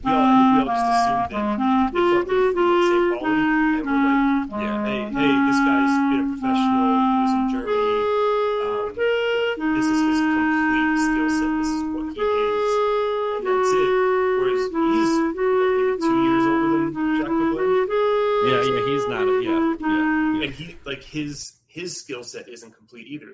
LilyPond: \new Staff \with { instrumentName = "clarinet" } { \time 4/4 \tempo 4 = 94 c'4 ais4 gis8 c'8 f'8 fis'8 | f'4 dis'4 cis'4 gis4 | cis'2 c'2 | gis'2 ais'4 dis'4~ |
dis'2. gis'4~ | gis'4 fis'2 e'4 | fis'4 e'4. dis'8 e'8 fis'8 | gis'2 fis'8 e'8 dis'4 | }